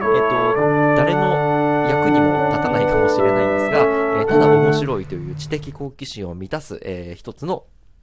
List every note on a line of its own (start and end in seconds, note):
0.00 0.56 A3
0.00 0.56 E4
0.00 2.61 A4
0.00 0.55 C#5
0.55 2.04 D3
0.55 3.72 D4
0.55 1.10 D5
1.11 3.18 F#5
2.04 2.31 D4
2.36 2.63 C#4
2.63 2.90 B3
2.63 3.73 B4
2.90 3.17 A3
3.17 3.72 G3
3.17 4.26 E5
3.72 4.27 A3
3.72 4.27 C#4
3.72 4.83 A4
4.26 4.84 D3
4.26 4.86 A3
4.26 4.81 F#5